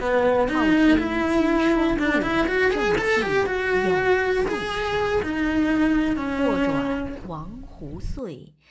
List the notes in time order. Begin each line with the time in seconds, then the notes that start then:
0.00 B3
0.48 D#4
0.98 E4
1.98 D4
2.22 E4
2.47 F#4
2.71 G#4
2.98 A4
3.22 G4
3.46 F#4
4.47 G#4
5.22 D#4
6.16 C#4